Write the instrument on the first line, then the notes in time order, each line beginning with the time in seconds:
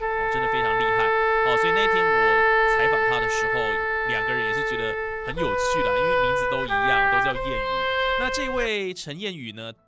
oboe
0.00 A4
5.36 B4
6.68 G4
7.34 C5